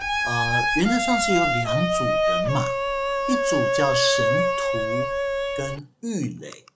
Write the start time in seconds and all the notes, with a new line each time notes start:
0.00 G#5
0.84 F5
1.65 D#5
2.47 C#5